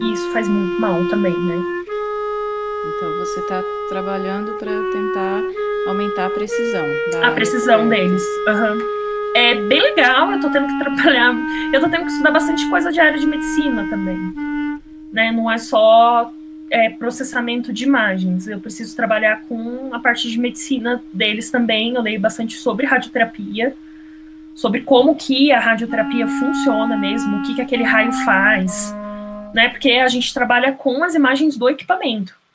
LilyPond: \new Staff \with { instrumentName = "clarinet" } { \time 4/4 \tempo 4 = 65 f'2 gis'2~ | gis'4 fis'4 gis'4 ais'4 | gis'2. cis'4 | dis'4 d'4 dis'4. d'8 |
dis'1~ | dis'1~ | dis'1 | cis'2 c'4 gis4 | }